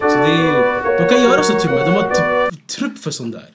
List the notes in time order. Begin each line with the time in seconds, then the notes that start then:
0.00 D4 F#4 A4 D5
0.38 B3 B4
0.83 A#3 C#5
1.24 F#3 A#4
1.66 A#3 C#5 F#5
2.09 B3 B4 D5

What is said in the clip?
Så det är, de kan göra så till och med. De har typ trupp för sånt där.